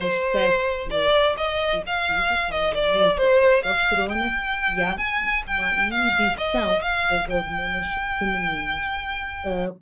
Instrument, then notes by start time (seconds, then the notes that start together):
violin
0.00 C5
0.90 D5
1.37 D#5
1.86 F5
2.51 D#5
2.74 D5
3.17 C5
3.62 F5
4.08 G5
4.97 G#5
5.47 G5
5.90 F5
6.37 D#5
6.82 F5
7.29 G5